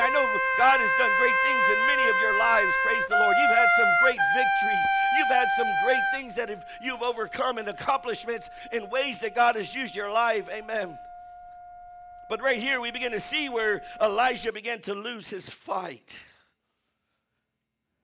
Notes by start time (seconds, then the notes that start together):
0.00 C5
3.10 F5
4.17 G5
6.21 F5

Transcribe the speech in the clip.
I know God has done great things in many of your lives. Praise the Lord. You've had some great victories. You've had some great things that have, you've overcome and accomplishments in ways that God has used your life. Amen. But right here, we begin to see where Elijah began to lose his fight.